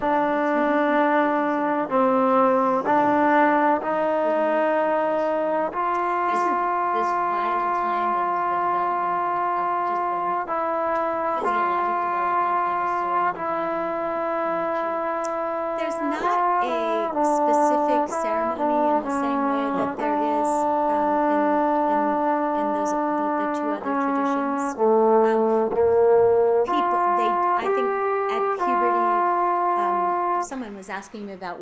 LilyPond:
\new Staff \with { instrumentName = "trombone" } { \time 4/4 \tempo 4 = 63 d'2 c'4 d'4 | dis'2 f'2~ | f'2. e'4 | f'2 e'2~ |
e'4 f'8 e'8 d'4 e'8 d'8 | cis'4 d'2.~ | d'4 cis'4 a4 ais4 | f'4 g'4 f'2 | }